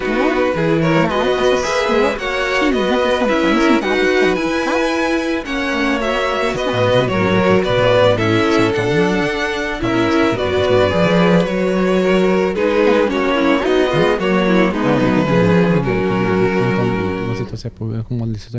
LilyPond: <<
  \new Staff \with { instrumentName = "violin" } { \time 4/4 \tempo 4 = 110 b'4. cis''8 dis''4 e''4 | fis''4 dis''4 e''4 fis''4 | gis''2 fis''4 e''4 | dis''4 cis''4 d''4 e''4 |
fis''2 e''4 d''4~ | d''4 cis''2 b'4 | cis''4 dis''4 cis''4 b'4~ | b'4 ais'2. | }
  \new Staff \with { instrumentName = "violin" } { \time 4/4 fis'4 gis'8 ais'8 b'2 | cis''4 b'4. ais'8 b'4~ | b'2 cis''2 | b'4 ais'4 b'4 a'4~ |
a'2 ais'4 b'4~ | b'2 ais'4 gis'4 | fis'8 e'8 dis'8 f'8 fis'8 e'8 dis'4 | gis'4 fis'2. | }
  \new Staff \with { instrumentName = "viola" } { \time 4/4 dis'4 e'4 fis'4 gis'4 | fis'2 e'4 fis'4 | e'2 cis'4 fis'4~ | fis'2. e'4 |
d'2 e'4 fis'4 | gis'4 fis'2 dis'4 | cis'4 fis8 gis8 ais4 b4 | cis'1 | }
  \new Staff \with { instrumentName = "cello" } { \time 4/4 b4 e4 b4 ais8 gis8 | ais4 b4 cis'4 dis'4 | e'2 ais2 | b4 fis4 b4 cis'4 |
d'2 cis'4 b4 | f4 fis2 gis4 | ais4 b4 fis4 gis8 fis8 | f4 fis2. | }
>>